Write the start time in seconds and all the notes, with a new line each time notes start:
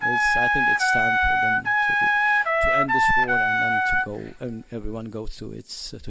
0.00 G#5
0.79 F#5
1.64 G#5
2.45 E5
2.87 A5
3.27 F#5